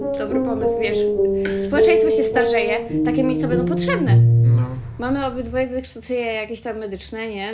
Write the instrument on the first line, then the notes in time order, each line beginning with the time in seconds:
tuba
0.00 C#4
0.31 C4
0.61 A#3
0.88 G#3
1.15 G3
1.75 A3
2.33 A#3
2.89 D#3
3.50 F3
4.06 A#2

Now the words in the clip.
dobry pomysł. Wiesz, społeczeństwo się starzeje, takie miejsca będą potrzebne. No. Mamy obydwoje wykształcenie jakieś tam medyczne, nie?